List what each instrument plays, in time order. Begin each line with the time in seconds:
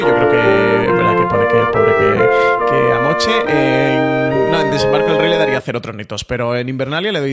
0.00 tuba A#3, trombone D4, horn F4, trumpet A#4
0.19 tuba A3
0.42 tuba G3, horn G4
0.64 horn A#4
0.85 tuba F3, trombone F4, trumpet C5
1.07 horn A4
1.29 tuba A#3, horn A#4, trumpet D5
1.73 tuba A3, trombone G4, trumpet E5
1.96 tuba G3
2.15 tuba A3, trombone F4, horn C5, trumpet F5
2.58 tuba A#3, horn A#4, trumpet D5
3.44 tuba D#4, trombone D#4, trumpet G5
4.30 tuba G3, trumpet A#5
4.74 tuba G#3, horn C5, trumpet G#5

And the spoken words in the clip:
Yo creo que, verdad, que puede que el pobre que, que amoche. En, no, en Desembarco del Rey le daría cero tronitos, pero en Invernalia le doy